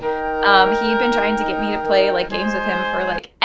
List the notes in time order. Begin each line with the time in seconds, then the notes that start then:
0.00 D#3 D#4 A#4 G5
1.38 D#4
1.83 D#3
2.28 G#3 C5 G#5